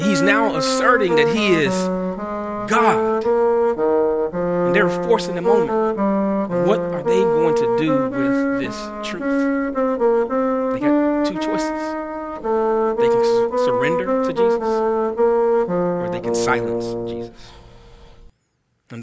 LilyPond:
\new Staff \with { instrumentName = "bassoon" } { \time 4/4 \tempo 4 = 111 cis'4 c'4 ais8 gis8 fis4 | gis4 a4 ais4 dis4 | f2 ais8 a8 g4 | f4 ais4. c'8 cis'4 |
gis4 cis'4 c'8 ais8 c'4 | d'4 dis'2 a4 | ais4 b4 c'8 ais8 a4 | ais4 f4 ais,2 | }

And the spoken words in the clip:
he's now asserting that he is God. And they're forcing in a moment on what are they going to do with this truth. They got two choices. They can su- surrender to Jesus or they can silence Jesus. And